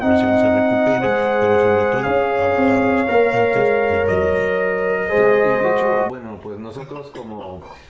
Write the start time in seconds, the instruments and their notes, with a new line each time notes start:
0.00 tuba C4, trombone D#4, horn D#5, trumpet F#5
1.00 tuba G#3, trombone G#4, horn C5
2.03 tuba C#4, horn C#5, trumpet F5
2.56 tuba C4
3.07 tuba A#3, trombone A#4
3.53 tuba G#3
4.07 tuba F#3, trumpet D#5
5.08 tuba G#3, trombone G#4, horn C5
5.62 trombone F#4